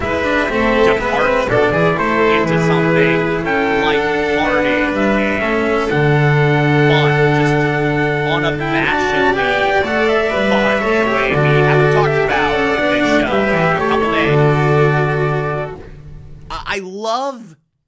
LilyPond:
<<
  \new Staff \with { instrumentName = "trumpet" } { \time 4/4 \tempo 4 = 122 e''2. d''4 | c''4 b'2 g''4 | fis''2 e''2 | fis''1~ |
fis''4. g''8 a''4 g''4 | fis''8 e''2~ e''8 d''4~ | d''8 e''8 fis''2 e''4 | cis''4 d''2. | }
  \new Staff \with { instrumentName = "violin" } { \time 4/4 b'4 a'4 b'4 a'8 gis'8 | a'4 gis'2 a'4~ | a'4 b'2 a'4~ | a'1~ |
a'2 d''2~ | d''2 cis''4 a'4~ | a'4 d''2 b'4 | a'1 | }
  \new Staff \with { instrumentName = "cello" } { \time 4/4 e'8 d'8 c'4 b8 c'8 d'8 e'8~ | e'1 | d'2. cis'4 | d'1~ |
d'4. e'8 fis'4 g'4 | a'4 b'4 a'8 g'8 fis'4~ | fis'8 g'8 a'4 d'4 g'4~ | g'8 e'8 fis'2. | }
  \new Staff \with { instrumentName = "double bass" } { \time 4/4 gis4 a4 gis4 b,8 e8 | a4 e2 cis'4 | d'4 b4 g4 a4 | d1~ |
d2 d'8 cis'8 b4 | a4 g4 a4 d4~ | d4 d'8 cis'8 b8 a8 g8 e8 | a4 d2. | }
>>